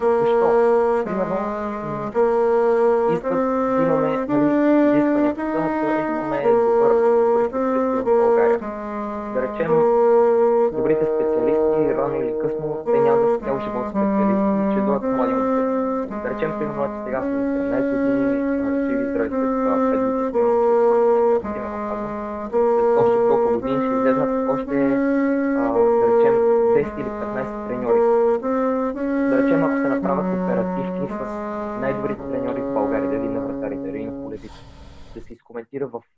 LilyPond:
\new Staff \with { instrumentName = "bassoon" } { \time 4/4 \tempo 4 = 56 ais4 gis4 ais4 c'4 | d'4 dis'4 ais4 c'8 ais8 | gis4 ais4 dis2 | ais8 gis8 g4 c'4 gis4 |
cis'2 c'4 ais4 | gis4 ais4 c'4 cis'4 | ais4 gis4 ais8 c'8 cis'4 | fis4 gis4 cis2 | }